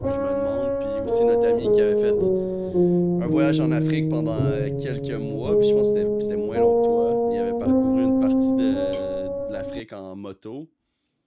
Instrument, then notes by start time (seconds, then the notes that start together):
tuba
0.02 C#4
1.06 A#3
1.63 G#3
2.19 F#3
2.73 F3
3.24 D#3
4.38 C#3
5.44 G#3
6.54 A#3
7.65 C4
8.72 C#4